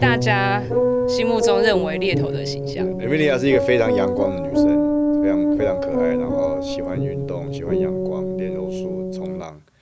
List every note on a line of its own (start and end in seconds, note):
0.00 0.69 B2
0.70 1.39 B3
1.39 1.73 A#3
1.73 2.07 F#3
2.12 2.76 C#3
2.76 3.46 F#3
3.49 3.84 C#4
3.84 4.17 B3
4.17 4.52 C#4
4.53 5.58 D4
5.58 5.93 C#4
5.93 6.28 B3
6.28 6.95 C#4
6.95 7.64 C#3
7.68 9.42 F#3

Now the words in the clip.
大家心目中认为猎头的形象。Emilia 是一个非常阳光的女生，非常非常可爱，然后喜欢运动，喜欢阳光，练柔术、冲浪、